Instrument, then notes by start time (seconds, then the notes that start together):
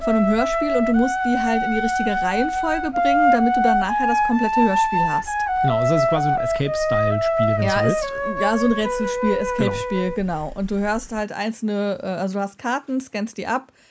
flute
0.00 E5
0.93 F#5
2.92 F5
3.36 F#5
3.87 G#5
4.30 A5
5.26 G#5
5.47 F#5
5.69 E5
6.15 F#5
6.37 E5
6.64 D#5
7.11 E5
7.57 D#5
8.01 C#5
8.82 B4